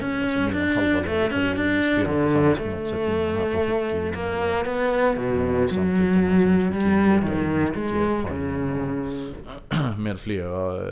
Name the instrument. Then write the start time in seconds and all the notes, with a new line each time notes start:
cello
0.00 C#4
0.52 D4
1.06 A3
1.30 C#4
1.56 D4
2.05 D3
2.58 A3
4.14 A#3
4.65 B3
5.17 B2
5.70 F#3
6.72 G3
7.22 D#3
7.74 G#3
8.29 C#3